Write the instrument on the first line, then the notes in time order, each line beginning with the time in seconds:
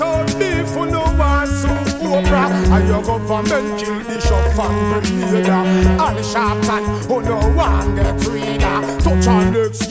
cello
0.00 C#3
1.03 C#4
2.00 F#3
3.00 G#3
4.01 A#3
4.51 G#3
5.02 F#3
6.00 G#3
7.02 C#3
9.03 F#3